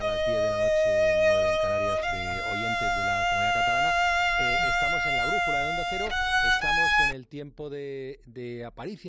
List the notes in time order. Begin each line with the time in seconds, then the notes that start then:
0.00 D#5
2.02 F5
6.10 F#5
6.61 G#5